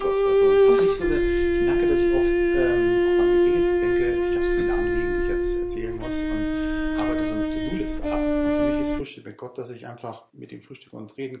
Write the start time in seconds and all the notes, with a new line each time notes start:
0.00 G4
0.99 F4
6.01 D#4
8.01 D4